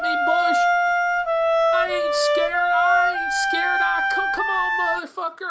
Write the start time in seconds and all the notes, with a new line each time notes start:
0.00 F5
1.25 E5
1.88 D5
2.51 F5
3.13 G5
4.36 A5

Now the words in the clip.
me, Bush? I ain't scared. I ain't scared. I come, come on, motherfucker.